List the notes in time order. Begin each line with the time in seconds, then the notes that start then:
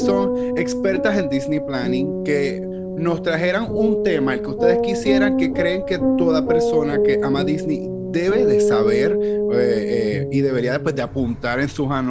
0.00 B3
0.94 C#4
1.82 F#3
3.67 G#3
4.58 A#3
5.05 C4
5.53 C#4
6.00 C4
6.46 A#3
6.90 G#3
7.35 F#3
8.28 G#3
10.11 C#3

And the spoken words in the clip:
son expertas en Disney Planning, que nos trajeran un tema, el que ustedes quisieran, que creen que toda persona que ama Disney debe de saber eh, eh, y debería después de apuntar en sus,